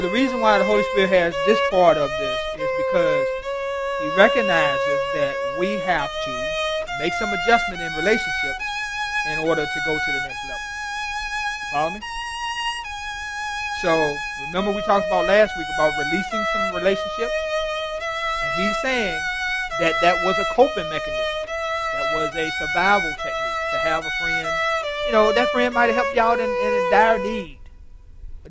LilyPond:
\new Staff \with { instrumentName = "violin" } { \time 4/4 \tempo 4 = 70 c''4. cis''8 dis''4 c''4 | cis''2. dis''4 | f''4 fis''4 gis''4 fis''4 | gis''2 ais''4 gis''4~ |
gis''4 dis''4 fis''4 e''8 dis''8~ | dis''4 e''4 fis''4 e''4 | dis''4 e''4 fis''4 e''4 | fis''8 e''8 d''4 cis''8 b'4. | }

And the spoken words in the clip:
the reason why the Holy Spirit has this part of this is because he recognizes that we have to make some adjustment in relationships in order to go to the next level. Follow me? So remember we talked about last week about releasing some relationships? And he's saying that that was a coping mechanism. That was a survival technique to have a friend. You know, that friend might have helped you out in, in a dire need. But